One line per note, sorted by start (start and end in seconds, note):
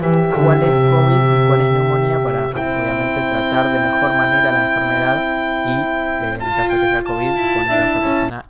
0.00 0.32 E3
0.00 2.55 G4
0.00 7.66 C5
0.00 2.55 E5
0.36 0.64 D3
0.64 2.55 C3
2.55 6.39 C4
2.55 6.38 E4
2.55 6.38 G5
6.39 7.35 F4
6.39 7.68 F4
6.39 6.69 A5
6.69 7.01 G5
7.05 8.30 A5
7.35 7.67 E4
7.67 8.00 D4
7.67 8.30 E4
7.67 8.30 E5
8.01 8.30 C#4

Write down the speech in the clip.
cuál es COVID y cuál es neumonía para obviamente tratar de mejor manera la enfermedad y eh, en el caso de que sea COVID poner a esa persona